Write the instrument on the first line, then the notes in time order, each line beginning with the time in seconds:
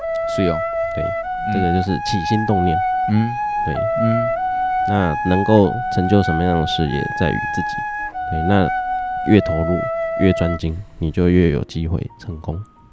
flute
0.00 E5
1.22 F#5
1.87 G#5
2.48 F#5
3.13 G#5
3.75 E5
4.36 F#5
4.97 G#5
5.62 F#5
6.86 G#5
8.12 F#5
9.36 E5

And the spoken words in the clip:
是哦，对，这个就是起心动念。嗯，对，嗯，那能够成就什么样的事业，在于自己。对，那越投入越专精，你就越有机会成功。